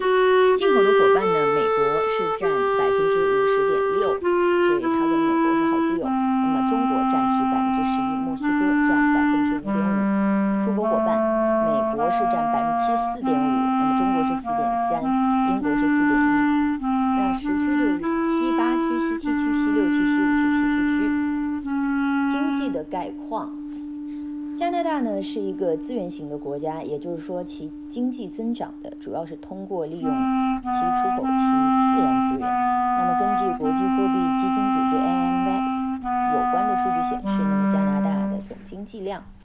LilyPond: \new Staff \with { instrumentName = "clarinet" } { \time 4/4 \tempo 4 = 50 fis'8 g'8 a'4 g'4. f'8 | e'4 c'2 d'4 | g4 a4 ais4 c'4 | ais8 c'8 d'4 c'8 d'8 e'4 |
d'2 cis'4 d'4~ | d'1~ | d'4 c'8 b8 c'4 b4 | c'2 b4 g4 | }